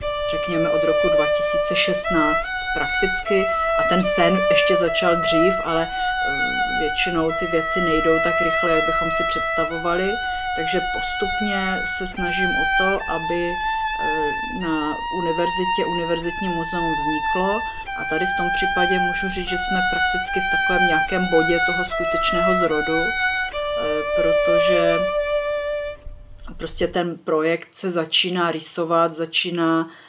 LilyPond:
\new Staff \with { instrumentName = "violin" } { \time 4/4 \tempo 4 = 74 d''2~ d''8 e''8 fis''4 | e''4 d''4 e''4 fis''4~ | fis''4 e''2. | fis''2. g''4 |
a''2 ais''2 | a''2 g''2 | fis''4 g''4 fis''4 e''4 | fis''4 d''2. | }